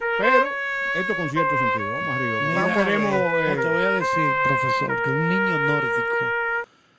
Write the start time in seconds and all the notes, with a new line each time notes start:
0.00 A#4
0.22 C5
0.44 C#5
1.35 C5
1.78 C#5
3.11 B4
3.56 A#4
4.00 C5
4.88 A#4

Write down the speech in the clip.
Pero esto con cierto sentido. Vamos arriba. porque Mira, no queremos, no, eh, te voy a decir, profesor, que un niño nórdico